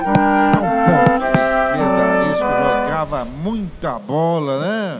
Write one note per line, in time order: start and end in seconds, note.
0.00 0.63 G3
0.00 0.62 D4
0.00 0.61 A#4
0.00 0.58 G5
0.60 0.92 A3
0.60 2.37 C4
0.60 1.19 A4
0.60 1.19 F5
0.92 1.18 B3
1.18 1.76 C4
1.18 1.78 G4
1.18 1.76 E5
1.76 2.37 F#3
1.76 2.36 A4
1.76 2.93 D5
2.37 2.97 G#3
2.37 2.95 B3
2.37 2.98 B4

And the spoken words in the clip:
era um ponteiro esquerda, arisco, jogava muita bola, né?